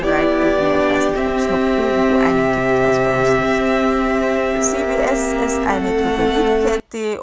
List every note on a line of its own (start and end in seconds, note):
0.00 1.13 B3
0.00 0.59 E4
0.00 5.67 G4
0.00 1.15 D5
0.59 1.15 D4
1.15 6.80 C4
1.15 2.29 C4
1.15 5.67 E5
2.30 3.41 C3
3.41 4.54 C4
4.56 5.68 A#3
5.68 6.80 A3
5.68 6.80 A4
5.68 6.80 F#5